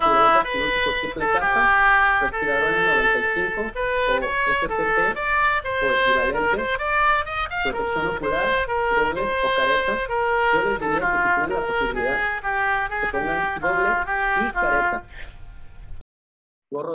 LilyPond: \new Staff \with { instrumentName = "oboe" } { \time 4/4 \tempo 4 = 128 e'4 b'4. a'8 g'4~ | g'4 a'2. | b'4 cis''4 a'4 d''4 | c''4. ais'8 c''8 d''4 dis''8 |
f''8 ais'4 c''4 ais'4 c''8~ | c''4. ais'4. a'8 f'8~ | f'8 ais'4 gis'4 g'4 gis'8 | g'4 f'4 g'4 f'4 | }